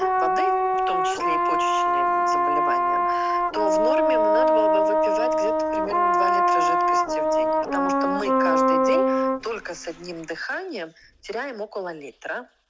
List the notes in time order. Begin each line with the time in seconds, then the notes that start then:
0.00 F#4
1.19 F4
3.53 D#4
5.91 F4
7.07 D#4
7.66 C#4
8.22 C4